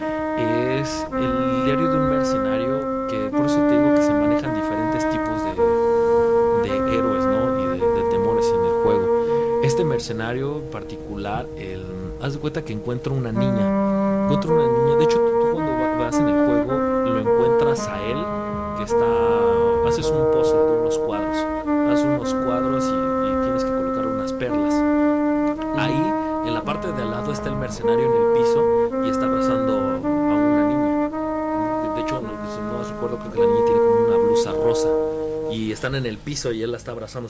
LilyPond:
\new Staff \with { instrumentName = "bassoon" } { \time 4/4 \tempo 4 = 54 dis'4 c'2 d'4 | dis'4 ais4 c'4 ais4~ | ais4 dis2. | g4 ais4 dis'8 d'8 c'8 ais8 |
gis4 ais4 dis4 dis'8 d'8 | c'2 d'4 dis'4 | gis4 ais4 c'4 d'4 | dis'4 gis4 ais4 dis4 | }